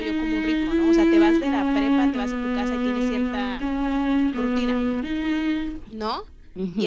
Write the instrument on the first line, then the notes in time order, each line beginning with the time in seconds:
viola
0.00 D#4
0.70 E4
1.43 C#4
2.13 B3
3.60 C#4
4.33 B3
5.03 D#4